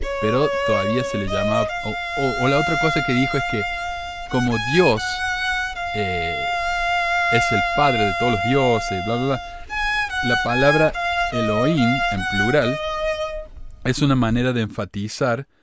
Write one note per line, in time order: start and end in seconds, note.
0.02 1.27 C#5
1.27 1.68 D#5
1.68 4.28 F5
4.28 4.49 F#5
4.51 4.93 G#5
4.96 5.75 F#5
5.75 9.63 F5
9.69 10.09 G#5
10.09 10.48 F#5
10.48 10.90 G#5
10.94 11.32 F5
11.32 11.74 D#5
11.77 12.17 F5
12.17 12.59 F#5
12.62 13.46 D#5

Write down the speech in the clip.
Pero todavía se le llamaba... O, la otra cosa que dijo es que como Dios eh, es el padre de todos los dioses, bla, bla, bla, la palabra Elohim en plural es una manera de enfatizar